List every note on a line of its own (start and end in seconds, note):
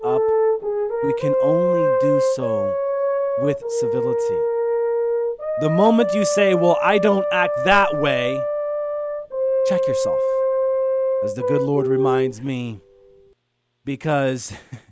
0.00 0.60 A4
0.62 0.89 G#4
0.89 1.19 A#4
1.19 2.38 C5
2.38 3.58 C#5
3.61 5.39 A#4
5.39 5.99 D#5
5.99 9.29 D5
9.30 11.38 C5
11.38 11.68 B4
11.73 12.33 G4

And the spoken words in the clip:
up, we can only do so with civility. The moment you say, Well, I don't act that way, check yourself. as the good Lord reminds me, because